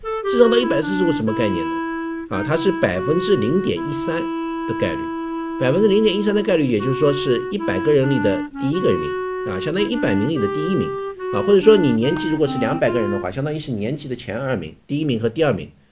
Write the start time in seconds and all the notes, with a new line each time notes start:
0.03 A4
0.23 G4
0.42 F#4
0.62 E4
0.81 D4
1.24 E4
2.29 D#4
2.50 E4
2.91 F#4
3.72 E4
6.76 F#4
7.55 E4
7.97 D4
8.50 C#4
8.71 F#4
9.74 E4
9.90 D4
10.32 G4
11.15 F#4
11.58 D4
11.98 D#4
12.41 C4
12.83 F4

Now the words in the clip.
智商到一百四十五什么概念呢？啊，它是百分之零点一三的概率，百分之零点一三的概率，也就是说是一百个人里的第一个名。啊，相当于一百名里的第一名啊，或者说你年级如果是两百个人的话，相当于是年级的前二名，第一名和第二名